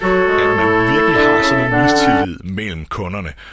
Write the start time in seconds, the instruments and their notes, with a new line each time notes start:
0.00 bassoon F#3, clarinet F#4, oboe A4, flute C#5
0.27 bassoon G#3
0.56 bassoon A3, clarinet E4
1.13 bassoon D3, flute E5
1.38 bassoon C#3
1.69 bassoon D3, clarinet D4, flute F#5
1.95 clarinet C#4